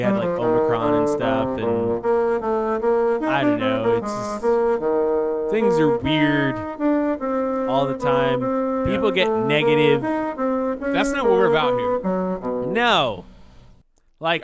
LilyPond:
\new Staff \with { instrumentName = "bassoon" } { \time 4/4 \tempo 4 = 150 g8 f8 dis4 d4 c4 | ais,4 ais4 a4 ais4 | dis'8 d'8 c'8 ais8 gis4 ais4 | dis2 ais4 dis'4~ |
dis'4 d'4 c'2 | b4 c'2 a4 | ais4 dis'4 c'4 cis'4 | ais4 b4 fis4 b,4 | }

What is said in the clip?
had like Omicron and stuff, and I don't know. It's just things are weird all the time. Yeah. People get negative. That's not what we're about here. No. Like